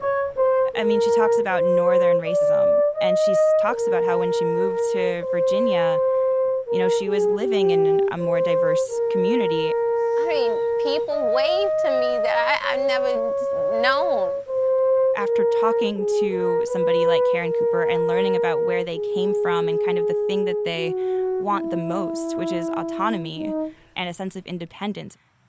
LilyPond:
\new Staff \with { instrumentName = "horn" } { \time 4/4 \tempo 4 = 81 cis''8 c''8 ais'4 c''4 d''4 | dis''4 ais'2 c''4~ | c''4 ais'8 gis'8 g'4 c''4 | ais'2. dis''4~ |
dis''4 cis''2~ cis''8 c''8~ | c''8 ais'4 gis'8 ais'8 b'4 ais'8~ | ais'4. gis'2~ gis'8 | fis'4 e'2~ e'8 dis'8 | }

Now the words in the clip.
I mean, she talks about northern racism, and she talks about how when she moved to Virginia, you know, she was living in a more diverse community. I mean, people wave to me that I, I've never known. After talking to somebody like Karen Cooper and learning about where they came from and kind of the thing that they want the most, which is autonomy and a sense of independence,